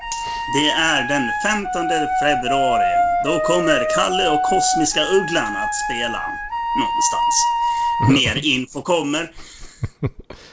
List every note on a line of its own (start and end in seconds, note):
0.00 0.78 A#5
0.78 1.59 G#5
1.62 2.43 F#5
2.44 3.24 F5
3.24 4.05 D#5
4.06 4.87 F#5
4.90 6.49 G#5
6.49 8.09 A#5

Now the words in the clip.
Det är den 15 februari. Då kommer Kalle och Kosmiska Ugglan att spela någonstans. Mer info kommer.